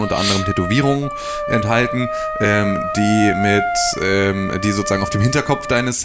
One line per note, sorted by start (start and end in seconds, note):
0.00 0.98 D#5
1.00 1.97 D5
1.97 2.94 D#5
2.94 3.92 F5
3.92 5.89 D5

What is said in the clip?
unter anderem Tätowierungen enthalten, ähm, die mit, ähm, die sozusagen auf dem Hinterkopf deines